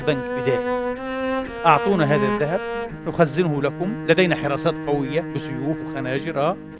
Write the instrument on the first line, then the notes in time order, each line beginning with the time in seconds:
cello
0.00 B3
0.96 C4
1.46 A#3
1.92 G#3
2.41 A#3
2.90 D#3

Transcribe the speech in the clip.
بنك بدائي. أعطونا هذا الذهب. نخزنه لكم لدينا حراسات قوية بسيوف وخناجر آه.